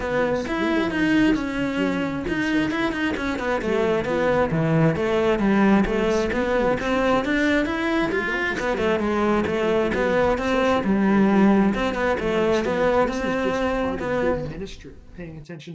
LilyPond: \new Staff \with { instrumentName = "cello" } { \time 4/4 \tempo 4 = 133 b4 e'4 dis'4 cis'4~ | cis'4 dis'4 e'8 dis'8 cis'8 b8 | a4 b4 e4 a4 | g4 a4 b4 c'4 |
d'4 e'4 f'4 b8 a8 | gis4 a4 b4 c'4 | g2 c'8 b8 a4 | b4 c'2 b4 | }